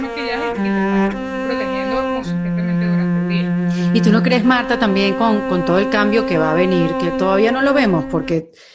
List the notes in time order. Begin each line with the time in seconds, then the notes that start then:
0.00 A#3
0.56 G3
1.12 C4
2.24 F3
4.42 C4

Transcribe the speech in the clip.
maquillaje y, te estás protegiendo consistentemente durante el día. ¿Y tú no crees, Marta, también con, con todo el cambio que va a venir, que todavía no lo vemos porque